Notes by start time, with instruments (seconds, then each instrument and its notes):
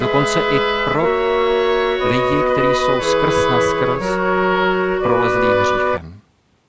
0.00 bassoon G#3, clarinet G#4, oboe B4, flute E5
0.98 bassoon A#3, clarinet F#4, oboe C#5
1.99 bassoon B3, flute D#5
2.48 oboe B4
2.99 bassoon E3, clarinet G#4, flute C#5
3.99 bassoon F#3, clarinet F#4, oboe A#4
4.99 bassoon B3, oboe B4, flute D5